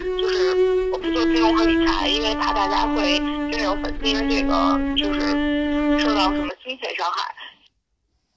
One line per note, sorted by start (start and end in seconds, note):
0.00 1.00 F#4
1.03 1.99 E4
1.99 3.99 D4
4.00 4.99 C#4
4.99 6.49 D4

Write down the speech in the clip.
就是我不做金融和理财，因为怕大家会真的有粉丝因为这个就是受到什么金钱伤害。